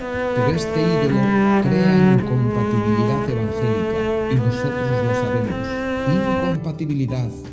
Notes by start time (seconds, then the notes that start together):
0.00 B3
0.54 A3
1.10 G3
1.64 F#3
2.21 G#3
3.28 A3
4.37 B3
5.50 C4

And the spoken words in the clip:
Pero este ídolo crea incompatibilidad evangélica y nosotros lo sabemos. Incompatibilidad,